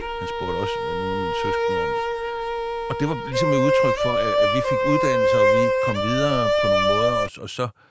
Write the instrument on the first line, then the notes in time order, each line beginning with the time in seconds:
violin
0.00 A#4
3.32 C5
3.97 D5
4.63 C5
5.94 D5